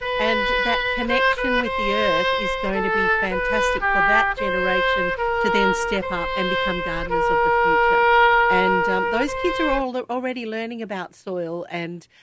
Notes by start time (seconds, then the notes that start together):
0.00 B4
1.08 C5
1.36 B4
1.64 C5
2.73 A4
3.30 B4
3.80 G4
4.37 C5
5.17 A#4
6.01 C5
7.09 A#4
9.26 C5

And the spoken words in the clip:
And that connection with the earth is going to be fantastic for that generation to then step up and become gardeners of the future. And um, those kids are all already learning about soil and